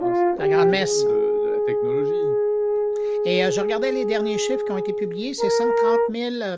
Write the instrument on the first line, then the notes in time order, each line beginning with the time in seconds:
horn
0.00 F4
0.40 G4
0.76 G#4
5.37 A#4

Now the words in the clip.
Hein, c'est la, la grande messe de, de la technologie. Et euh, je regardais les derniers chiffres qui ont été publiés, c'est 130 000 euh,